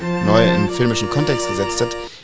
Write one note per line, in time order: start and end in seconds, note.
0.00 0.67 F3
0.00 2.07 F4
0.00 0.67 C5
0.00 0.70 A5
0.67 2.07 A#3
0.67 2.07 D5
0.67 2.07 A#5